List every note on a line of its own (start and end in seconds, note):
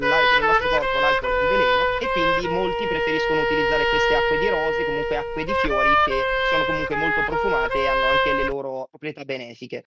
0.01 0.41 B4
0.41 0.60 A4
0.60 0.80 B4
0.81 1.21 C5
1.23 2.02 B4
2.02 2.42 C5
2.43 5.47 A#4
5.47 5.67 C5
5.69 6.09 D5
6.09 6.90 C5
6.90 7.30 G#4
7.30 7.69 A#4
7.69 8.50 C5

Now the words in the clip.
la, per, il nostro corpo l'alcol è un veleno e quindi molti preferiscono utilizzare queste acque di rose, comunque acque di fiori che sono comunque molto profumate e hanno anche le loro proprietà benefiche.